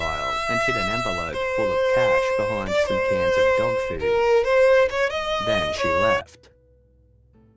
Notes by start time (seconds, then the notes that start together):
0.00 E5
1.32 C5
2.66 D5
2.85 C5
4.00 A#4
4.44 C5
4.89 C#5
5.09 D#5
5.77 C#5